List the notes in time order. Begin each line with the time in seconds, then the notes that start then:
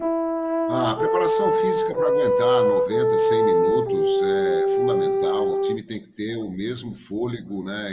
0.00 E4
0.96 A4
1.94 B4
2.90 A4
3.85 G4